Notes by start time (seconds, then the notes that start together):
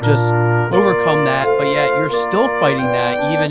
0.00 A#2 D4 F4 A#4
0.69 A#3 F4 A#4 D5
1.40 A3 C5 F5
2.09 A#3 A#4 D5
2.77 B3 D5 G5
3.17 D4